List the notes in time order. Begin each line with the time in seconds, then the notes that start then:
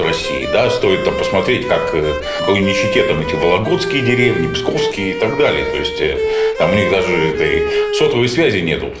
0.01 B4
0.22 C5
0.41 D5
0.60 B4
0.80 C5
1.61 B4
2.02 C5
2.21 D5
2.60 C5
3.20 B4
3.64 G4
4.73 A4
4.94 A#4
6.15 A4
6.55 C5
6.98 A#4
7.34 G#4